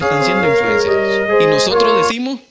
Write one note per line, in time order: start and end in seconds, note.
0.00 0.19 C#4
0.00 0.43 G#4
0.00 1.29 C#5
0.00 0.85 F5
0.19 0.41 C4
0.42 0.63 A#3
0.42 1.28 A#4
0.66 0.85 G#3
0.85 1.26 G3
0.85 1.71 D#5
1.26 1.69 G#3
1.26 1.71 G#4
1.26 1.70 C5
1.69 2.11 A#3
1.69 2.11 F4
1.69 2.11 A#4
1.69 2.11 C#5